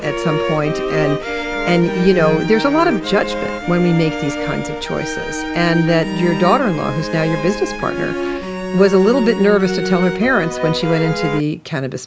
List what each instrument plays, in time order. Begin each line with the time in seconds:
0.00 cello A#3, viola F4, violin A#4 C#5
0.59 cello C4, viola D#4, violin G4 D#5
1.20 cello A#3, viola D4, violin A#4 F5
1.54 cello G#3
1.80 cello G3, viola D#4, violin G5
2.10 cello F3, violin G#4
2.42 cello D#3, violin A#4
2.74 violin G4
3.00 cello G#3, violin C5 F5
3.60 cello A#3, viola D4, violin A#4
4.81 cello D#4, viola D#4, violin G5
6.01 cello G3, violin A#5
6.58 cello G#3, violin C5 G#5
7.82 cello C#4, viola F4, violin C#5
8.41 cello F#3, viola F#4, violin A#5
9.59 violin A#4 F#5
10.19 cello B3, violin B4 D#5
10.80 cello A#3, viola G#4, violin F5
11.10 cello G#3